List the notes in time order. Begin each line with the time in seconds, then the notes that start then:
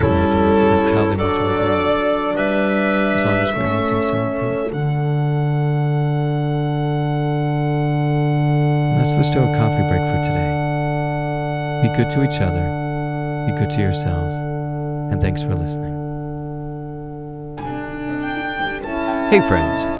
0.00 G3 C#4 E4 A4
1.16 F#3 D4 A4 D5
2.35 G3 B4 E5
3.51 A3 C#4 A4
4.72 D3 D4 F#5
17.64 D4
18.21 G5
18.83 C#4 E4 A5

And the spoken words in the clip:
and ideas about how they want to live their lives, as long as we all do so in peace. And that's the Stoic Coffee Break for today. Be good to each other, be good to yourselves, and thanks for listening. Hey, friends.